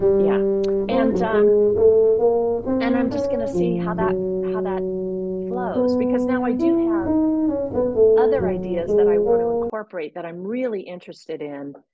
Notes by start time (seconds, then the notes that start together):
0.00 G3
0.90 C4
1.12 F#3
1.31 G#3
1.75 A3
2.18 A#3
2.66 C4
3.10 C#4
3.53 F3
3.98 F#3
5.74 B3
6.59 E4
7.05 D#4
7.48 C#4
7.73 B3
7.94 A3
8.39 F#3
8.87 G#3
9.25 A#3